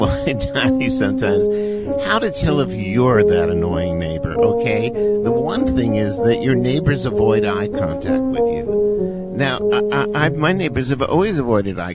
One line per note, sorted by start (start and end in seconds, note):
0.00 0.61 C#4
0.61 1.22 C4
1.22 1.84 G#3
1.86 2.46 C#4
2.46 3.08 F#3
3.11 3.70 G#3
3.70 4.32 C#4
4.34 4.93 A#3
4.93 5.24 G#3
5.24 5.55 A#3
5.55 5.86 C4
5.86 6.17 C#4
6.17 6.48 A#3
6.49 7.09 F#3
7.09 7.71 G#3
7.72 8.03 C#4
8.06 8.34 C4
8.34 8.65 A#3
8.66 8.97 G#3
8.97 9.58 F#3
9.58 10.19 G#3
10.20 10.82 C#3